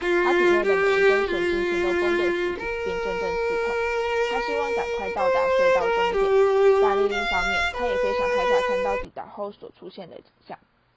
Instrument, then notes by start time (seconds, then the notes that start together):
violin
0.01 F4
0.63 G4
1.27 F4
2.58 A#4
5.17 C5
5.80 A#4
6.13 G4
7.10 F5
7.73 B4